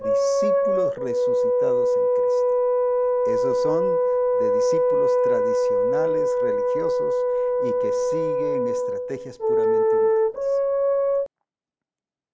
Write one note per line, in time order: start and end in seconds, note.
0.00 0.94 C#5
0.97 9.39 B4
9.39 10.33 A4
10.34 11.26 C#5